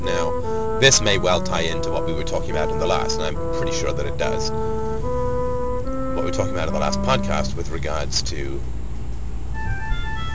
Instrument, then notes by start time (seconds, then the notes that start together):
bassoon
0.00 B3
0.41 A3
0.84 G#3
1.29 F#3
1.67 E3
2.47 A3
3.33 E3
4.18 A3
5.00 B3
5.82 C4
6.67 G3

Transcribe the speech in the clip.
Now, this may well tie into what we were talking about in the last, and I'm pretty sure that it does. What we were talking about in the last podcast with regards to...